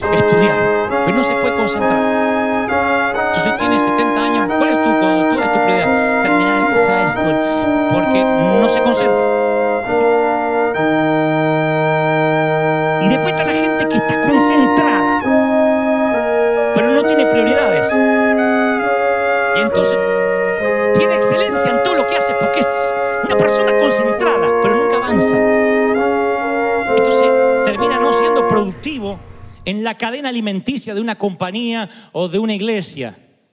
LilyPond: <<
  \new Staff \with { instrumentName = "trumpet" } { \time 4/4 \tempo 4 = 67 c''4 f''4 gis''4 f''8 fis''8 | gis''4 g''4 f''2 | g''2 f''2 | g''2.~ g''8 gis''8 |
ais''4 gis''2 fis''4 | gis''8 fis''8 f''4 dis''2 | f''2 dis''4 cis''4 | dis''4 f''2 cis''4 | }
  \new Staff \with { instrumentName = "horn" } { \time 4/4 gis'1 | ais'1~ | ais'4 c''2 ais'4~ | ais'1~ |
ais'4 dis''4. d''8 dis''4~ | dis''4 cis''2 c''4 | cis''2 c''4 ais'4 | gis'4. ais'8 c''4 ais'4 | }
  \new Staff \with { instrumentName = "trombone" } { \time 4/4 dis'4 cis'4 dis'4 cis'8 dis'8 | f'4 dis'4 d'8 dis'8 f'8 d'8 | dis'2. d'4 | dis'1 |
f'4 dis'4 ais'2 | gis'2 ais'4 gis'4~ | gis'2. f'4 | dis'4 cis'4 c'4 f'4 | }
  \new Staff \with { instrumentName = "tuba" } { \time 4/4 gis4 cis'4 c'4 cis'4 | d'4 dis'4 ais8 c'8 d'8 ais8 | dis'8 d'8 c'8 ais8 gis4 ais4 | dis2. dis'4 |
d'4 c'4 ais4 dis'8 cis'8 | c'4 cis'4 fis4 gis4 | cis'2 gis4 ais4 | c'4 cis'4 a4 ais4 | }
>>